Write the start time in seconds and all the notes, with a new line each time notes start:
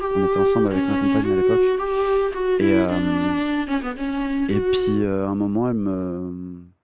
0.00 G4
0.71 C#4
1.23 F#4
1.77 G4
2.33 F#4
2.60 E4
2.88 D4
3.67 C#4
3.82 B3
3.96 C#4
4.50 F#4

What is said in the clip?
qu'on était ensemble avec ma compagne à l'époque. Et et puis à un moment, elle me,